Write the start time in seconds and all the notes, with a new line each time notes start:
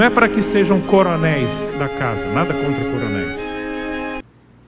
0.00 G#2 C4 D#4 G#4
0.83 G#3 G#4 D#5
1.69 C#4 F5
2.96 F#5
3.35 C4 D#4 G#5